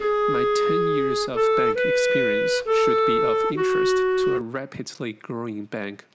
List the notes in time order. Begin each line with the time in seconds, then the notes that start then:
0.00 G#4
1.34 A4
1.74 B4
2.65 A4
3.55 F#4